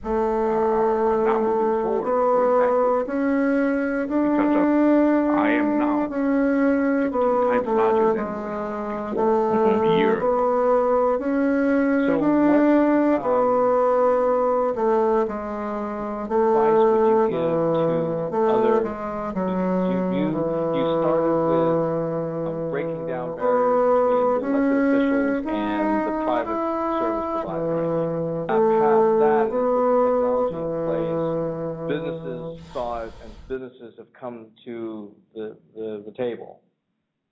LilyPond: \new Staff \with { instrumentName = "bassoon" } { \time 4/4 \tempo 4 = 59 a2 b4 cis'4 | d'2 cis'4 b8 a8 | gis4 a4 b4 cis'4 | d'4 b4. a8 gis4 |
a4 e4 a8 gis8 fis4 | e2. b4 | cis'4 dis'4 e'4 e4 | a4 b4 e2 | }